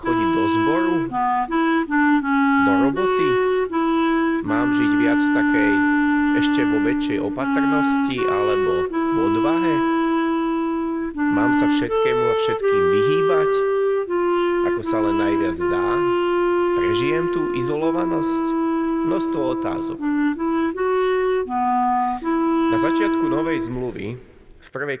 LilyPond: \new Staff \with { instrumentName = "clarinet" } { \time 4/4 \tempo 4 = 81 e'4. b8 e'8 d'8 cis'4 | fis'4 e'4 d'2~ | d'2 cis'4 fis'4 | e'2. d'4 |
a'4 g'2 f'4 | e'4 f'2. | e'2. d'8 e'8 | fis'4 b4 e'2 | }